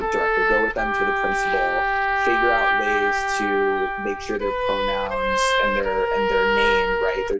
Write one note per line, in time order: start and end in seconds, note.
0.00 0.73 A4
0.76 4.39 G4
4.39 5.10 B4
5.10 5.83 C5
5.84 7.30 A#4